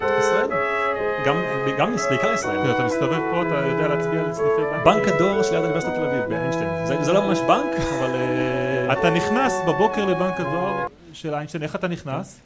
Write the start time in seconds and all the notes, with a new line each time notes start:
0.00 G#3 A4 C5 F#5
0.49 C#4 G#4 C#5 E5
0.94 G#3 C5 D#5
1.94 C#4 C#5 E5
2.42 D#4 F#4 B4 F#5
2.90 E4 B4
3.13 F#4 A4
3.37 E3 E4 G#4
4.35 A3 A4 C#5
4.61 D5
4.81 G#3 B4 E5
5.31 A3 C#5 F#5
5.80 B3 D#4 B4
6.25 E3 E4 G#5
7.26 E4
8.20 D#4
8.46 C#4 C#5
8.71 B3
8.94 A3 F#4 A5
9.17 G#3
9.44 F#3
9.90 C#4 G#5
10.40 C#3 F4
10.66 B4